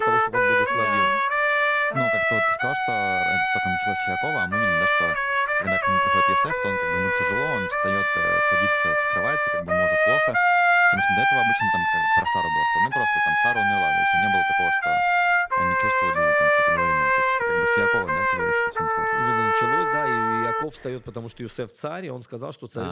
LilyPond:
\new Staff \with { instrumentName = "trumpet" } { \time 4/4 \tempo 4 = 93 a'8 b'8 cis''4 d''4 e''4 | fis''2. d''4 | cis''8 d''16 e''16 cis''4 b'2 | d''2. dis''4 |
f''4 g''4 a''4 ais''4 | gis''4 g''2 f''4 | c''4 d''4 c''4 ais'4 | c''8 ais'8 a'2. | }